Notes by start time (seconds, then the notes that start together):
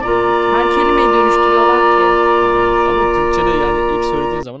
0.00 A#3 F4 D5 A#5